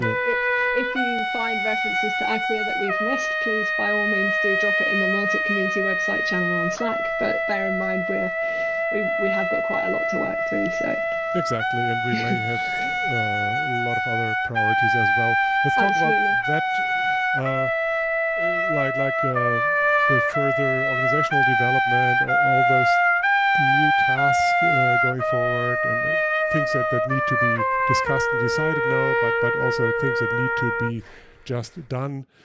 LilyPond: \new Staff \with { instrumentName = "trumpet" } { \time 4/4 \tempo 4 = 62 b'4 fis''2 dis''4~ | dis''2. e''4~ | e''1 | fis''2. g''4~ |
g''4 fis''4 e''2 | d''4 e''4 g''4 f''4 | g''4 f''4 dis''2 | d''8 c''8 ais'2. | }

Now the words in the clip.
yeah. It, if you find references to Acquia that we've missed, please by all means do drop it in the Mautic community website channel on Slack. But bear in mind, we're we we have got quite a lot to work through. So exactly, and we may have uh, a lot of other priorities as well. Let's talk Absolutely. about that, uh, like like uh, the further organizational development, all, all those new tasks uh, going forward, and uh, things that, that need to be discussed and decided now, but but also things that need to be just done